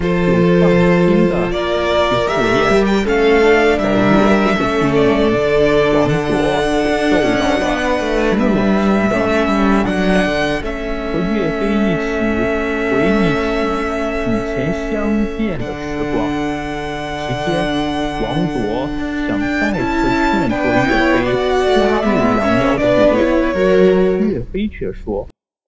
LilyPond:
<<
  \new Staff \with { instrumentName = "violin" } { \time 4/4 \tempo 4 = 79 c''2 d''4 e''8. g''16 | f''4 e''4. d''4. | fis''2. e''4~ | e''4 fis''4 e''2~ |
e''1~ | e''8 fis''2.~ fis''8~ | fis''4. g''8 a''4 g''4 | fis''4 e''4 d''8 cis''4. | }
  \new Staff \with { instrumentName = "violin" } { \time 4/4 a'2 ais'2 | a'4 ais'4 a'2~ | a'2 b'2 | a'1~ |
a'1~ | a'1~ | a'2. b'8 cis''8 | d''4. cis''8 b'4 ais'4 | }
  \new Staff \with { instrumentName = "viola" } { \time 4/4 f'2. g'4 | cis'8 d'4. cis'4 d'4~ | d'1 | cis'4 d'4 cis'2~ |
cis'1~ | cis'8 d'2.~ d'8~ | d'2 e'4 d'8 e'8 | fis'4 b8 cis'8 d'8 e'8 fis'4 | }
  \new Staff \with { instrumentName = "cello" } { \time 4/4 f2 ais4 a8 g8 | a4 g4 a4 d4~ | d4 d'8 cis'8 b8 a8 g4 | a8 g8 fis8 d8 a2~ |
a1~ | a8 d2.~ d8~ | d4 d'4 cis'4 b4~ | b8 a8 gis8 ais8 b4 fis4 | }
>>